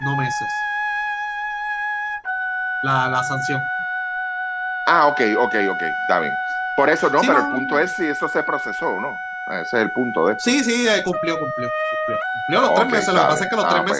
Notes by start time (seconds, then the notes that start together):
0.00 G#5
2.23 F#5
11.12 D#5
12.21 F#5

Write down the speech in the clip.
no meses. La, la sanción. Ah, ok, ok, ok, está bien. Por eso no, Sí, pero no, el punto no. es si eso se procesó o no. Ese es el punto de esto. Sí, sí, eh, cumplió, cumplió, cumplió. Cumplió los tres meses. Lo que pasa es que los bien. tres Ah, pues.